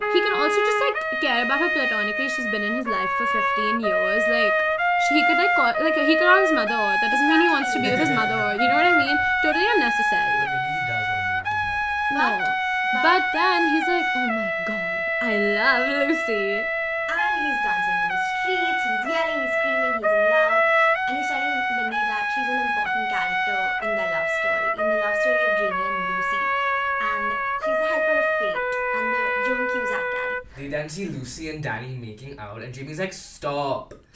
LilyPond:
\new Staff \with { instrumentName = "trumpet" } { \time 4/4 \tempo 4 = 63 gis'4 dis''2 cis''4 | dis''4 f''4 dis''4 gis''4 | fis''4 f''8 fis''8 gis''4 fis''4 | gis''4 fis''4 gis''8 fis''8 e''4~ |
e''2 gis''4 fis''4 | e''4 dis''8 e''8 fis''4 gis''4 | fis''4 e''4 dis''4 cis''4~ | cis''4 dis''4 b'2 | }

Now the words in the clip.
He can also just like care about her platonically. She's been in his life for 15 years. Like, she he could like call like he could call his mother. That doesn't mean he wants to be with his mother. You know what I mean? Totally unnecessary. But maybe he does want to be with his mother. No. But- But, then he's like, oh my god, I love Lucy. And he's dancing in the streets, he's yelling, he's screaming, he's in love. And he's telling Mindy that she's an important character in their love story, in the love story of Jamie and Lucy. And she's the helper of fate and the Joan Cusack character. They then see Lucy and Danny making out, and Jamie's like, "Stop!"